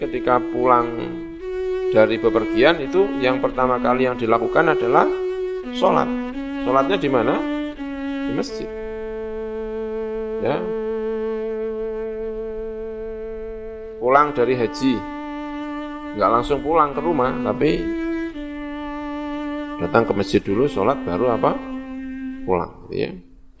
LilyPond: \new Staff \with { instrumentName = "viola" } { \time 4/4 \tempo 4 = 85 e'2 fis'4 e'4 | cis'4 b4 fis'2 | b4 cis'4 d'4 cis'4 | a1~ |
a1 | d'1 | b4 e'4 d'2~ | d'4 c'2. | }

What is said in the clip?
ketika pulang dari bepergian itu yang pertama kali yang dilakukan adalah sholat. Sholatnya di mana? Di masjid ya. Pulang dari haji. Nggak langsung pulang ke rumah tapi datang ke masjid dulu sholat baru apa? Pulang gitu ya.